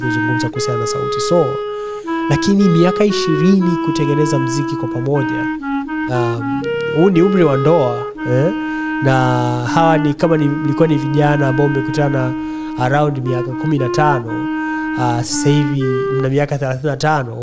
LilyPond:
\new Staff \with { instrumentName = "clarinet" } { \time 4/4 \tempo 4 = 118 dis'4 gis'2. | e'4 gis'4 fis'4 e'4~ | e'2 dis'4 cis'8 dis'8 | f'8 cis'8 ais'4 gis'2 |
dis'2. d'4 | dis'1~ | dis'2 f'8 dis'8 f'4 | dis'2 d'4 g'4 | }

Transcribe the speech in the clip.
kuzungumza kuhusiana na sauti so lakini miaka ishirini kutengeneza mziki kwa pamoja um, huu ni umri wa ndoa eh? na hawa ni kama ni, mlikuwa ni vijana ambao mmekutana around miaka kumi na tano uh, sasa mna miaka thelathini na tano